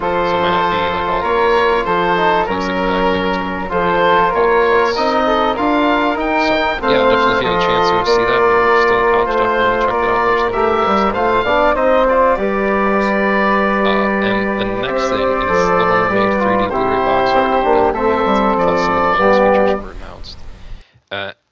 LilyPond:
<<
  \new Staff \with { instrumentName = "oboe" } { \time 4/4 \tempo 4 = 97 c''2 cis''4 c''4 | ais'2 c''4 cis''4 | dis''4 f''4 g''4 f''4 | dis''4 d''2 c''4 |
d''4 e''4 f''4 dis''8 d''8~ | d''1 | e''8 d''2~ d''8 c''4~ | c''4 e''4 d''2 | }
  \new Staff \with { instrumentName = "flute" } { \time 4/4 a'2 ais'4 a'4 | ais'2 a'4 ais'4~ | ais'8 a'8 ais'2 c''4 | a'4 ais'2 c''4 |
ais'2 c''8 d''8 c''4 | b'1 | c''2 b'4 g'4~ | g'4 a'2 g'4 | }
  \new Staff \with { instrumentName = "trombone" } { \time 4/4 f'2.~ f'8 dis'8 | cis'2 f'2 | dis'4 f'4 dis'4 c'4 | f'1~ |
f'4 g'4 f'8 d'8 dis'8 f'8 | g'1~ | g'4 a'4 g'8 f'8 e'4~ | e'8 d'8 c'2 b4 | }
  \new Staff \with { instrumentName = "bassoon" } { \time 4/4 f2 ais4 f4 | fis2 f4 ais4 | c'4 d'4 dis'4 a4 | f4 ais2 a4 |
ais4 a8 g8 a8 b8 c'4 | g1 | c'4 f4 g4 c4 | c'8 ais8 a8 g8 f4 g4 | }
>>